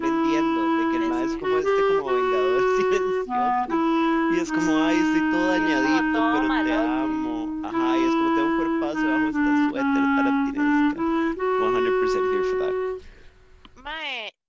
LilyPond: \new Staff \with { instrumentName = "clarinet" } { \time 4/4 \tempo 4 = 148 e'2.~ e'8 fis'8 | g'4 fis'2. | b4 e'2 dis'4~ | dis'1~ |
dis'2. e'4~ | e'2 dis'4 d'4 | cis'2 d'4 e'4 | fis'1 | }